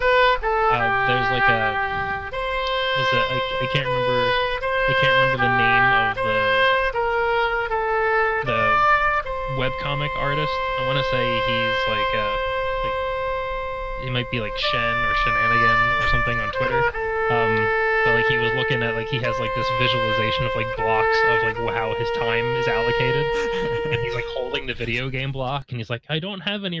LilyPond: \new Staff \with { instrumentName = "oboe" } { \time 4/4 \tempo 4 = 78 b'8 a'8 g'2 c''4~ | c''4 b'4 c''4 g'4 | c''4 ais'4 a'4 d''4 | c''1~ |
c''2. d''4~ | d''4. c''16 ais'16 a'2~ | a'4 c''2 a'4 | ais'1 | }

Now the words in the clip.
Uh there's like a was a I, I can't remember i can't remember the name of the the webcomic artist. I want to say he's like uh like he might be like shen or shenanigan or something on twitter. Um but like he was looking at like he has like this visualization of like blocks of like how his time is allocated and he's like holding the video game block and he's like i don't have any